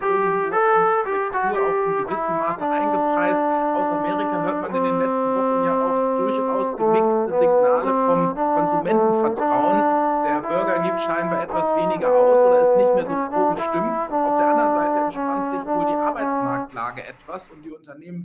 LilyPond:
\new Staff \with { instrumentName = "trombone" } { \time 4/4 \tempo 4 = 115 g'4 a'4 g'8 fis'8 g'4 | e'4 d'2.~ | d'4 c'2.~ | c'4 a4 b4 c'4 |
d'4 a4 d'2 | e'2 dis'4 b4~ | b4 cis'8 d'8 e'4 d'4~ | d'4 cis'4 d'4 cis'4 | }